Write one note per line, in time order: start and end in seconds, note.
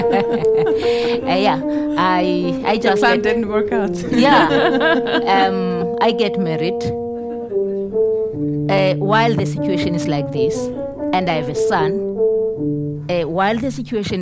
0.00 0.40 A#3
0.40 0.80 A3
0.80 1.21 A#3
1.21 1.61 C4
1.61 2.01 D4
2.01 2.21 D#4
2.21 2.41 D4
2.42 2.62 C4
2.63 2.82 A#3
2.82 3.22 G#3
3.23 3.44 A#3
3.46 3.66 G#3
3.69 3.84 G3
3.84 4.04 F3
4.06 4.47 D#3
4.47 7.49 A#3
7.49 7.90 G3
7.91 8.32 A3
8.32 9.54 D3
9.56 10.14 D4
10.14 10.34 C#4
10.34 10.53 A3
10.53 10.73 B3
10.75 10.95 C#4
10.98 11.15 D4
11.15 11.32 C#4
11.32 11.52 B3
11.53 11.73 A3
11.77 12.15 G3
12.15 12.56 A3
12.57 12.97 D3